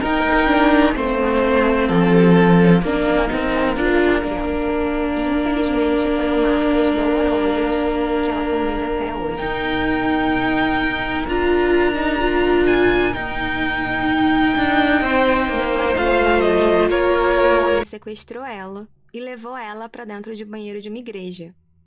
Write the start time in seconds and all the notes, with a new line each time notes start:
0.00 D#4 A#4 G5
0.46 D4
0.94 A3 C4 C5 F5
1.88 F3 A4
2.82 A#3 D4 A#4
3.26 C4 D#4
3.76 D4 F4
4.22 A#3 D4
9.37 D#4 G5
11.27 D4 F4 A#5
11.95 D#4
12.19 F4
12.67 G#5
13.13 D#4 G5
14.56 D4
15.01 C4 C5
15.48 A#3
15.95 A3 F4 F5
16.41 D#5
16.89 A#3 A#4 C#5